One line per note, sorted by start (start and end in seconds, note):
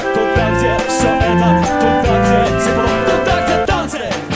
0.00 0.39 E4
0.00 0.42 G4
0.00 1.64 C5
0.00 0.41 G5
0.39 0.80 F4
0.39 0.83 F4
0.39 0.82 A5
0.83 1.25 C4
0.83 1.22 E4
0.83 1.26 G5
1.22 1.65 F3
1.22 1.42 F4
1.22 1.64 A5
1.44 1.64 E4
1.64 2.06 B3
1.64 2.04 D4
1.64 2.05 D5
1.64 2.04 G5
2.04 2.44 G3
2.04 3.26 G4
2.04 2.46 B4
2.04 2.46 F5
2.44 2.95 C4
2.44 3.65 C5
2.44 3.27 E5
2.95 3.26 B3
3.27 3.65 A3
3.27 3.65 A4
3.27 3.65 F5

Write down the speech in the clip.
Туда, где все это, туда, где тепло. Туда, где танцы,